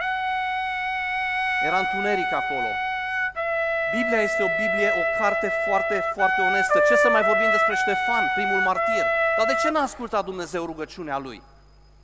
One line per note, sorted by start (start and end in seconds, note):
0.00 3.33 F#5
3.35 6.17 E5
6.18 6.69 F#5
6.69 7.20 D5
7.20 7.70 E5
7.70 8.72 F#5
8.74 9.76 E5